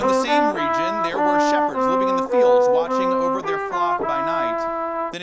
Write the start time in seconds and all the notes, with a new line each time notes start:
0.00 C4
0.26 D4
0.55 E4
1.16 D4
1.72 C4
2.29 B3
2.85 C4
3.44 G4
3.71 F4
4.02 E4